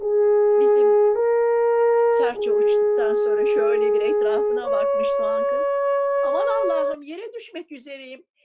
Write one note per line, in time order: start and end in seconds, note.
0.00 1.15 G#4
1.15 2.30 A#4
2.35 4.63 G#4
4.63 6.94 C#5